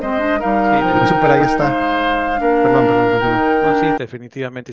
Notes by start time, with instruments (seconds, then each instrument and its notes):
0.00 bassoon G#3, clarinet C4, oboe C5, flute D#5
0.19 clarinet D4
0.39 bassoon G3, clarinet D#4, oboe A#4, flute F5
0.79 bassoon F3, flute G5
1.19 bassoon D#3
1.59 bassoon G#3, oboe C5, flute F5
2.37 bassoon A#3, clarinet D4, oboe A#4
3.19 bassoon D#3, clarinet D#4, flute G5
3.61 clarinet D4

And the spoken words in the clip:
Sí, Pues ahí está. Perdón, perdón, continúa. No, sí, definitivamente.